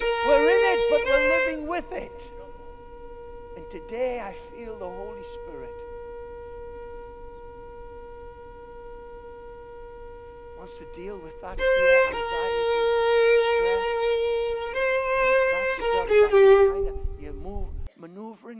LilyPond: \new Staff \with { instrumentName = "violin" } { \time 4/4 \tempo 4 = 114 ais'2 c''4 ais'4~ | ais'1~ | ais'1~ | ais'1~ |
ais'1~ | ais'2 c''4 ais'4~ | ais'1 | c''2 ais'8 gis'8 g'4 | }